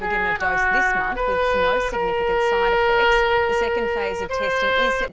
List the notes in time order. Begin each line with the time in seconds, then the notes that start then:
0.00 G#4
0.39 F#4
1.16 B4
1.92 A#4
4.29 C5